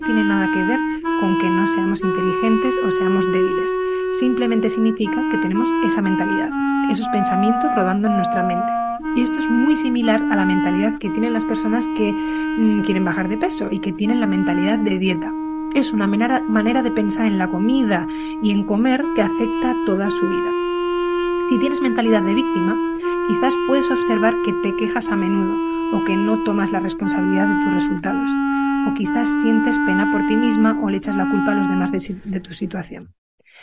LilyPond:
\new Staff \with { instrumentName = "clarinet" } { \time 4/4 \tempo 4 = 60 dis'4 e'4 fis'2~ | fis'4 dis'8 e'8 dis'8 cis'8 b4 | ais4 dis'4 d'4 dis'4~ | dis'2 d'4 dis'4~ |
dis'2. e'4 | f'2 e'4 f'4~ | f'4 e'2 d'4 | cis'4 d'2 cis'4 | }